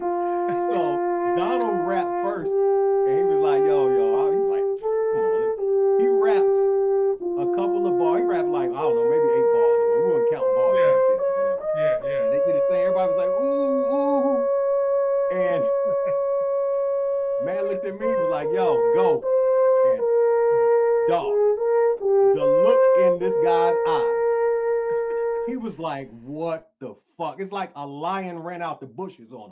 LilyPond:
\new Staff \with { instrumentName = "horn" } { \time 4/4 \tempo 4 = 75 f'2. g'4~ | g'2 a'4 g'4~ | g'4 f'2 ais'4~ | ais'4 c''4 cis''8 dis''8 cis''4~ |
cis''1~ | cis''2~ cis''8 c''8 ais'4 | c''4 ais'4. gis'8 ais'8 g'8 | c''4 ais'2. | }